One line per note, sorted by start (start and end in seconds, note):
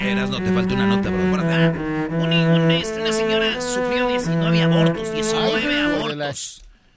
0.00 0.33 G3
0.37 0.68 F#3
0.68 1.03 G3
1.07 1.39 F#3
1.39 1.75 E3
1.76 2.10 D#3
2.10 2.80 E3
2.81 3.52 A3
3.53 4.24 B3
4.24 4.95 E3
4.95 5.62 A3
5.62 5.97 D4